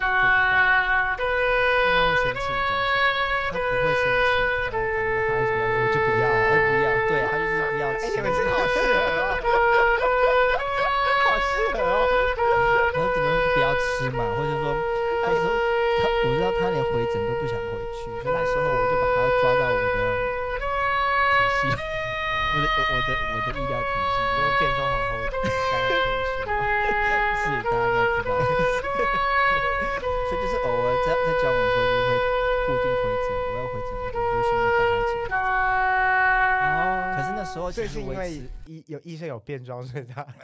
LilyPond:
\new Staff \with { instrumentName = "oboe" } { \time 4/4 \tempo 4 = 51 fis'4 b'4 cis''4 b'4 | a'2. b'4 | ais'8 b'8 cis''4 b'8 ais'8 b'4 | ais'2.~ ais'8 b'8~ |
b'4. cis''4 dis''4. | cis''4. c''4 gis'4 ais'8 | b'8 cis''4 b'2~ b'8~ | b'4 ais'4 fis'2 | }